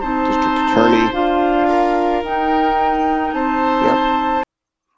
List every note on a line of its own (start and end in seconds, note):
0.00 1.13 C4
0.00 1.12 D#4
0.00 1.67 C5
0.00 1.12 A5
1.12 2.22 D4
1.12 2.23 F4
1.12 2.23 F5
1.68 3.34 A#4
2.22 3.33 D#4
2.22 4.44 D#4
2.22 3.33 G5
3.33 4.44 C4
3.33 4.44 C5
3.33 4.44 A5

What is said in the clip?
District attorney. Yep.